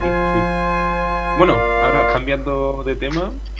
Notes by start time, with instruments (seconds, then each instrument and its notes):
0.00 tuba F3, trombone F4, horn C5, trumpet G#5
1.44 tuba A#3, horn D5, trumpet F5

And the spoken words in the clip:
sí. Bueno, ahora cambiando de tema,